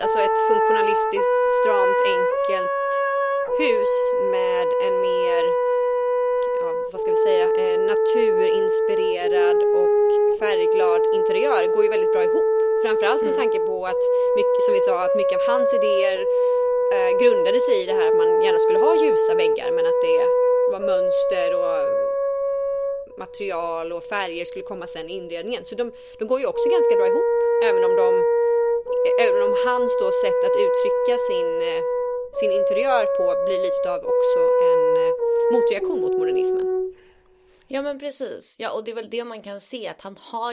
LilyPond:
\new Staff \with { instrumentName = "horn" } { \time 4/4 \tempo 4 = 52 a'4 b'4 cis''4 b'4~ | b'2 a'2 | gis'4 a'2. | b'4 cis''4 b'4. a'8~ |
a'4 b'4 cis''2 | b'2. ais'4~ | ais'4 b'2. | cis''4. b'4 ais'8 fis'4 | }